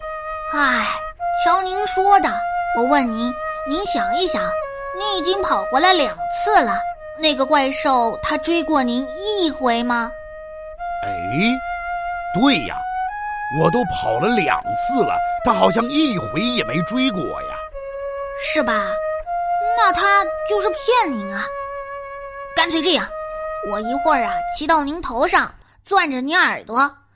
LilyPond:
\new Staff \with { instrumentName = "flute" } { \time 4/4 \tempo 4 = 78 dis''4. f''8 fis''4 f''4 | dis''4 f''8 dis''8 cis''4 dis''4 | f''4 dis''2.~ | dis''2 f''2~ |
f''8 fis''8 gis''4 fis''4 f''4 | e''8 dis''2~ dis''8 cis''4 | dis''4 f''4 dis''4 cis''4~ | cis''2 dis''4 f''4 | }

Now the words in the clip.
唉。瞧您说的，我问您，您想一想，你已经跑回来两次了，那个怪兽他追过您一回吗？哎，对呀，我都跑了两次了，他好像一回也没追过我呀，是吧？那他就是骗您啊！干脆这样，我一会儿啊骑到您头上，攥着您耳朵，